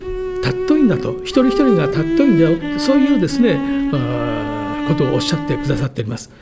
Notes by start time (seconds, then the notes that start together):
0.01 F#4
1.31 G4
1.94 E4
2.61 D4
3.29 C#4
3.93 D4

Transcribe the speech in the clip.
尊いんだと、一人一人が尊いんだよ、そういうですね、ことをおっしゃってくださっております。